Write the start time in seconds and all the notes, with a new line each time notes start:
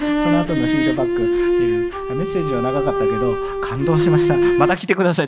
0.00 D4
0.48 D#4
0.96 F4
1.92 G4
3.80 F4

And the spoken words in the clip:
その後のフィードバックいるメッセージは長かったけど感動しました。また来てください。